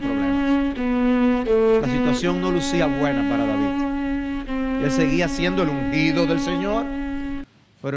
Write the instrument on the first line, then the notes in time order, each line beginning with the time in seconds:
viola
0.00 C#4
0.76 B3
1.46 A3
1.84 B3
2.23 C#4
4.46 C4
5.22 C#4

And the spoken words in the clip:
problemas. La situación no lucía buena para David. Él seguía siendo el ungido del Señor, pero